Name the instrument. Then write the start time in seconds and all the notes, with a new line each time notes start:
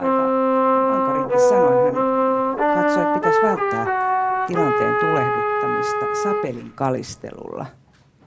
trombone
0.00 C4
1.28 B3
1.93 C4
2.58 D4
3.22 A4
3.57 G4
3.86 F#4
4.55 G#4